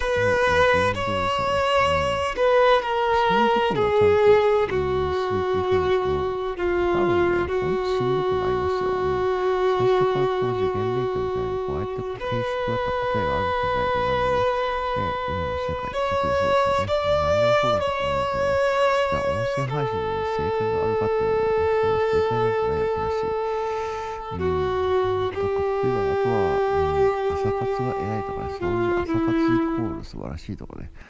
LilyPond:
\new Staff \with { instrumentName = "violin" } { \time 4/4 \tempo 4 = 64 b'4 cis''4. b'8 ais'4 | gis'4 fis'2 f'4 | fis'1~ | fis'4 b'2.~ |
b'4 cis''4 d''4 cis''4~ | cis''4 a'2.~ | a'2 fis'4 g'4~ | g'2~ g'8 f'8 e'4 | }